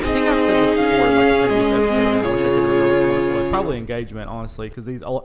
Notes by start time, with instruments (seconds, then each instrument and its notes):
0.00 cello C4, viola D#4, violin G#4 D#5
0.75 cello C#4, violin F5
1.09 viola C#4
1.48 cello G#3, violin D#5
1.89 viola C4
2.22 cello C#3, viola F4, violin C#5